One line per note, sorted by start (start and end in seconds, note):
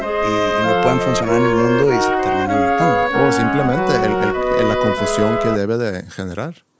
0.00 0.62 G#3
0.00 0.63 G#4
0.00 1.24 C5
0.00 0.63 D#5
0.63 1.25 F3
0.63 1.25 A4
0.63 0.94 F5
0.97 1.23 D#5
1.23 1.87 A#3
1.23 1.85 F4
1.23 1.85 C#5
1.23 1.56 C#5
1.57 1.85 C5
1.85 2.45 D#4
1.85 2.47 F#4
1.85 2.16 A#4
1.85 2.46 F#5
2.18 2.48 C5
2.45 2.76 C#4
2.45 3.08 G#4
2.45 3.69 C#5
2.45 3.08 F5
2.79 3.10 B3
3.08 3.40 A#3
3.08 3.70 C#4
3.08 4.33 F#5
3.40 3.71 G#3
3.69 4.97 F#4
3.69 4.00 B4
3.76 4.34 F#3
4.06 4.32 A#4
4.32 4.95 B3
4.32 5.56 B4
4.32 4.95 D#5
4.95 5.56 G#3
4.95 5.56 G#4
4.95 5.56 E5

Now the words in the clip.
y, y no pueden funcionar en el mundo y se terminan matando. O simplemente el- el- el- la confusión que debe de generar.